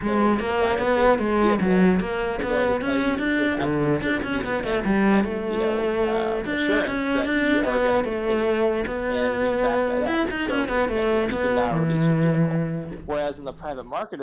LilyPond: \new Staff \with { instrumentName = "cello" } { \time 4/4 \tempo 4 = 149 gis4 ais4 b4 gis4 | fis4 ais4 b4 cis'4 | d'4 d4 d'8 cis'8 b8 a8 | g4 a2. |
d'4 cis'4 d'4 b4 | a2 b2~ | b4 e'8 dis'8 cis'8 b8 a4 | b4 e2. | }